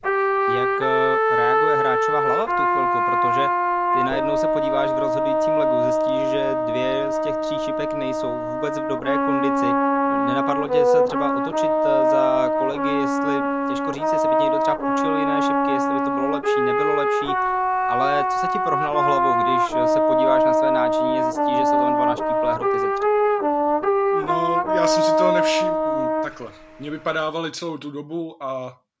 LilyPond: \new Staff \with { instrumentName = "trombone" } { \time 4/4 \tempo 4 = 73 g'4 a'2 f'4~ | f'4 dis'2.~ | dis'2. cis'4~ | cis'4 b8 cis'8 dis'4. cis'8~ |
cis'4 dis'4 cis'2 | gis'4 fis'2 f'4 | dis'2 d'4 dis'8 g'8 | gis'8 d'8 g'8 f'8 dis'2 | }